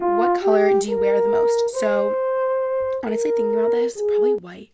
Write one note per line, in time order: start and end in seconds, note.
0.00 0.41 F4
0.41 0.85 G4
0.87 1.73 A#4
1.73 3.04 C5
3.06 3.93 A#4
3.95 4.38 G#4